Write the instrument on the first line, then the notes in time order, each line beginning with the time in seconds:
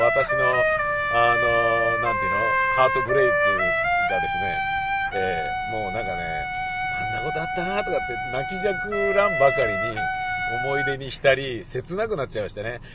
trumpet
0.00 E5
0.28 D5
0.52 D#5
0.78 D5
2.05 C5
3.08 D5
3.58 E5
3.84 F5
4.08 G5
5.11 F#5
8.91 E5
9.95 F#5